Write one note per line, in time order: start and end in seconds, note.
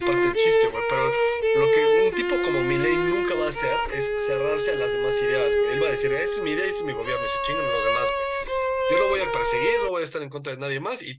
0.00 0.34 F4
0.34 0.69 A4
0.73 1.41 A#4
1.41 2.11 A4
2.11 3.53 F4
3.53 3.88 A#4
3.90 7.04 G#4
7.04 8.45 C#5
8.47 9.17 C5
9.18 9.89 A#4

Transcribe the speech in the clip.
parte del chiste, güey, pero lo que un tipo como Milei nunca va a hacer es cerrarse a las demás ideas, güey. Él va a decir, esta es mi idea, este es mi gobierno, y se chingan los demás, güey. Yo lo voy a perseguir, no voy a estar en contra de nadie más, y